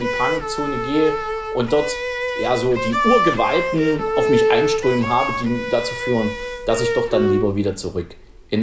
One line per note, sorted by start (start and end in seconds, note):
0.00 0.39 B4
0.39 1.65 A4
1.67 2.72 B4
2.75 2.92 C5
2.92 3.34 D5
3.36 3.78 C5
3.78 3.98 A#4
3.98 4.82 A4
4.82 5.02 B4
5.02 5.44 C#5
5.45 6.69 B4
6.69 7.10 A#4
7.10 7.52 F#4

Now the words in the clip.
die Panikzone gehe und dort ja so die Urgewalten auf mich einströmen habe, die dazu führen, dass ich doch dann lieber wieder zurück in